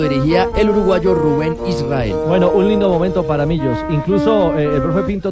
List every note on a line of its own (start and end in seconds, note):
0.00 0.26 C4
0.29 0.51 A#3
0.51 1.02 A3
1.03 1.55 A#3
1.56 2.07 A#2
2.07 3.56 D#3
3.56 4.08 D#4
4.09 4.60 D4
4.63 5.10 C4